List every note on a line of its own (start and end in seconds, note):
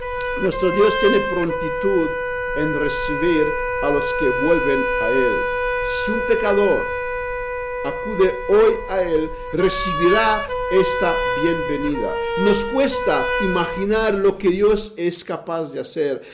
0.00 0.48 B4
0.51 1.46 C5
1.48 9.57 B4
9.57 10.48 C#5
10.48 11.90 B4
11.93 12.88 A#4
12.91 13.86 B4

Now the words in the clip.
nuestro Dios tiene prontitud en recibir a los que vuelven a Él. Si un pecador acude hoy a Él, recibirá esta bienvenida. Nos cuesta imaginar lo que Dios es capaz de hacer.